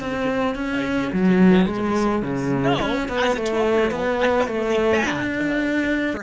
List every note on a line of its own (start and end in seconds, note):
0.00 0.55 C4
0.55 1.11 C#4
1.12 1.66 F#3
1.66 2.22 G#3
2.22 2.78 C#3
2.81 3.08 C#4
3.08 3.36 B3
3.36 3.91 A3
3.91 4.47 B3
4.47 5.03 A3
5.04 6.16 D4